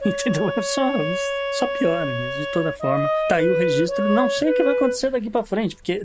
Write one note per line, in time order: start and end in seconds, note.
0.00 2.78 C#5
2.79 3.35 D#5
3.35 3.88 B4
3.88 4.43 C#5
4.43 4.99 B4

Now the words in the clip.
entendeu? É só, só piora, mas de toda forma, tá aí o registro. Não sei o que vai acontecer daqui pra frente, porque